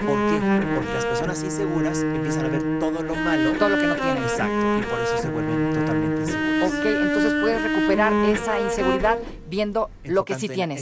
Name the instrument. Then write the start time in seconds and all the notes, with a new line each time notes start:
cello
0.00 G#3
0.41 G3
0.62 D#3
0.82 A#3
1.25 D#3
3.13 D#4
3.57 D4
3.98 C4
4.17 A#3
4.40 G#3
4.83 A#3
5.23 D#3
6.30 D#4
6.68 D4
7.55 D#4
7.93 G#3
8.37 A#3
8.79 C4
9.01 A#3